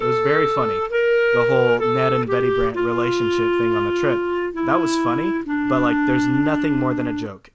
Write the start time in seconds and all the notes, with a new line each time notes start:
0.00 A4
0.90 A#4
1.79 A4
2.27 G4
2.74 F4
4.53 E4
5.45 D4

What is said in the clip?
It was very funny. The whole Ned and Betty Brant relationship thing on the trip. That was funny, but like there's nothing more than a joke.